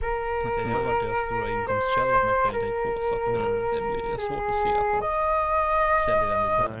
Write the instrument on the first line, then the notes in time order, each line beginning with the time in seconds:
flute
0.02 A#4
1.67 C5
2.52 A#4
4.17 G#4
5.00 D#5